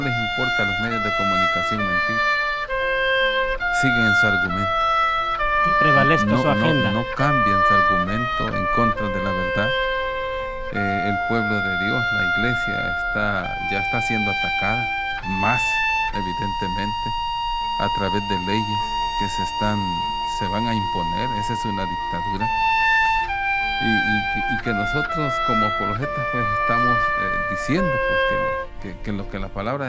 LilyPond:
\new Staff \with { instrumentName = "oboe" } { \time 4/4 \tempo 4 = 67 f''4 e''4 d''4 c''4 | f''4 e''4 d''4 c''4 | d''4 dis''8 d''8 c''2 | f''2. g''4~ |
g''4 a''4 ais''2~ | ais''1~ | ais''4 a''4 g''4. f''8 | e''4 d''2 c''4 | }